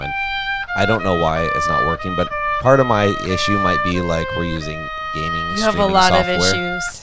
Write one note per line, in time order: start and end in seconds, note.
0.00 0.66 G5
0.67 0.98 F5
0.98 1.31 D#5
1.34 1.98 D5
1.98 2.30 D#5
2.30 2.63 D5
2.63 3.28 D#5
3.28 3.93 D5
3.93 4.59 C5
4.59 5.91 D#5
5.93 6.91 F5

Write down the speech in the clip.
and I don't know why it's not working, but part of my issue might be like we're using gaming. You have a lot software. of issues,